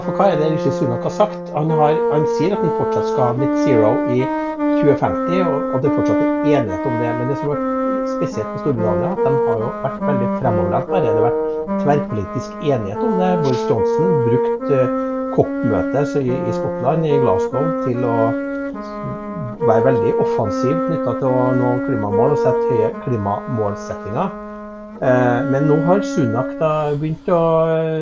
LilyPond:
\new Staff \with { instrumentName = "bassoon" } { \time 4/4 \tempo 4 = 72 f2 ais4 a4 | d'4 dis'8 d'8 c'4 d'4 | dis'4 c'4 gis8 f8 ais8 gis8 | g8 f8 dis4 g8 gis4 a8~ |
a8 ais4 c'4 cis'4 f8~ | f8 ais8 c'8 cis'4 gis4 ais8~ | ais8 c'4 cis'4 ais4 gis8~ | gis2 cis'2 | }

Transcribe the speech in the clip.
for hva er det Rishi Sunak har sagt? Han, har, han sier at han fortsatt skal ha net zero i 2050, og, og det er fortsatt enighet om det. Men det som har vært spesielt med Storbritannia, at de har jo vært veldig fremoverlent. Bare det har vært tverrpolitisk enighet om det. Boris Johnson brukte COP-møte i, Skottland, i Glasgow, til å være veldig offensiv knytta til å nå klimamål og sette høye klimamålsettinger. Eh, men nå har Sunak da begynt å,